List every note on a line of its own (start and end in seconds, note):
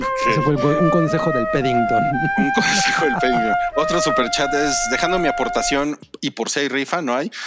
0.00 0.52 C5
0.55 1.06 D5
1.06 1.59 D#5
1.60 2.12 F5
2.12 3.17 G5
3.17 3.70 F5
3.72 4.24 D#5
4.24 5.83 F5